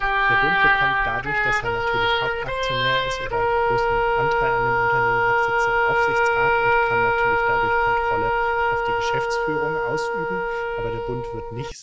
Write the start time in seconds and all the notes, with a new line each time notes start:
0.00 G4
1.24 G#4
1.63 A#4
2.47 C5
3.30 A#4